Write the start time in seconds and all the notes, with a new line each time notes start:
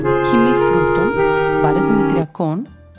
0.00 C#3 F4 G#4 C5
0.59 A#4
1.11 D#3 D#4 G4
1.69 C#4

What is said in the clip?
χυμή φρούτων, μπάρες δημητριακών,